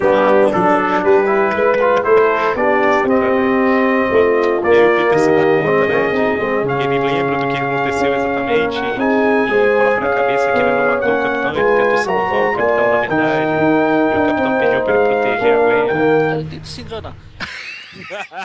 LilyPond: <<
  \new Staff \with { instrumentName = "trumpet" } { \time 4/4 \tempo 4 = 117 g'4 a'4 b'2 | c''4 d''4 dis''2~ | dis''4 d''4 dis''2~ | dis''4 f''2.~ |
f''4 fis''8 gis''2 f''8~ | f''4. fis''4 gis''4 ais''8~ | ais''8 gis''4 g''2~ g''8~ | g''4 f''2 g''4 | }
  \new Staff \with { instrumentName = "horn" } { \time 4/4 d'2 g'4 b'4 | a'4 g'2. | f'2 g'4 gis'4~ | gis'1~ |
gis'8 ais'4 gis'4 c''4 cis''8~ | cis''2~ cis''8 b'4 ais'8 | c''8 d''4 ais'2~ ais'8 | c''2 ais'2 | }
  \new Staff \with { instrumentName = "trombone" } { \time 4/4 b4 d'4. e'4 f'8 | e'4 d'4 c'2~ | c'4 ais2 c'8 cis'8 | dis'8 c'8 cis'2.~ |
cis'4. dis'4 gis'4.~ | gis'4. cis'4 f'4 fis'8~ | fis'8 f'4 dis'2~ dis'8~ | dis'2 d'4 ais4 | }
  \new Staff \with { instrumentName = "tuba" } { \time 4/4 g4 fis4 g4 gis4 | a4 b4 c'2 | a4 ais4 dis4 gis8 ais8 | c'8 gis8 cis2~ cis8 cis'8~ |
cis'8 ais4 c'4 gis4 cis'8~ | cis'8 b4 ais4 gis4 fis8 | gis8 ais4 dis4 dis'4 d'8 | c'8 ais8 gis4 ais4 dis4 | }
>>